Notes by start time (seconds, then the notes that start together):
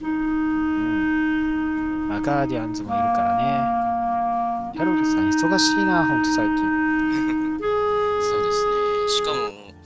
0.00 D#4
2.86 A#3
4.74 D#4
7.59 G#4